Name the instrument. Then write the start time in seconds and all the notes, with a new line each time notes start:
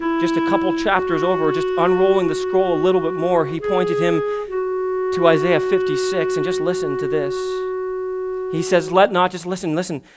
clarinet
0.00 E4
0.90 F#4
3.59 G#4
4.47 F#4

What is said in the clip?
just a couple chapters over, just unrolling the scroll a little bit more, he pointed him to Isaiah 56 and just listen to this. He says, Let not, just listen, listen,